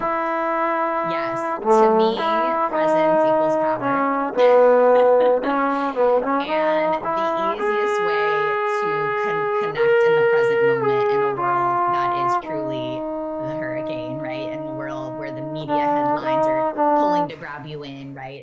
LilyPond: \new Staff \with { instrumentName = "trombone" } { \time 4/4 \tempo 4 = 111 e'2. a4 | e'4 dis'2 cis'4 | b2 cis'4 b8 cis'8 | dis'4 e'4 gis'2~ |
gis'2 ais'2 | gis'4 f'2 dis'4~ | dis'1~ | dis'4 d'4 dis'4 d'4 | }